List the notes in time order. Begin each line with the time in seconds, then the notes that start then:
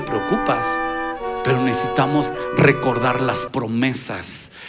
0.00 B3 D4 D5 G5
0.58 E4
1.15 A#3 F#4 C#5 F#5
2.33 B3 B4 D5